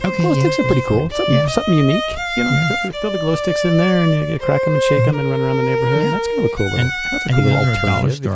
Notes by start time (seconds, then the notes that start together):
0.00 C5
1.10 D5
1.46 D#5
2.16 F5
2.92 D5
4.39 C5
5.12 A#4
6.56 F#5
7.31 F5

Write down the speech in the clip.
Okay, glow yeah, sticks are pretty cool. Something Yeah. something unique. You know, Yeah. throw, throw the glow sticks in there and you, you crack them and shake them and run around the neighborhood. Yeah. That's kind of a cool little. And that's a I cool little those are a dollar alternative if store.